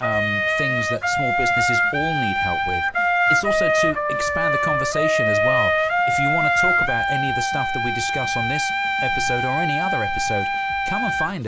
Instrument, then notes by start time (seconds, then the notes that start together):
trumpet
0.01 D#5
1.01 F5
1.93 G5
2.93 F5
3.43 D#5
3.94 D5
4.92 D#5
5.89 F5
6.87 G5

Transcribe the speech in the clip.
um, things that small businesses all need help with. It's also to expand the conversation as well. If you want to talk about any of the stuff that we discuss on this episode or any other episode, come and find